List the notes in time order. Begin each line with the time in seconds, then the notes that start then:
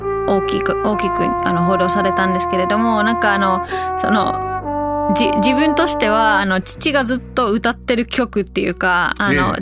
0.00 G4
0.91 F4
3.70 F#4
4.62 D4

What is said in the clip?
大きく、大きく、あの、報道されたんですけれども、なんかあの、その、じ自分としてはあの父がずっと歌ってる曲っていうかあの、ええ。